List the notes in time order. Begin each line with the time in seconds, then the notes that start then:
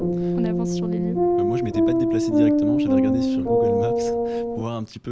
0.00 F3
1.15 F4
1.73 E4
2.30 D4
2.86 C4
3.45 A#3